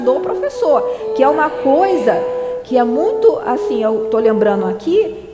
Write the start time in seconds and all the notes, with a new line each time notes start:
0.00 F#4
0.51 B4
0.97 A4
1.46 B4
2.66 A4
3.40 G#4
3.86 A4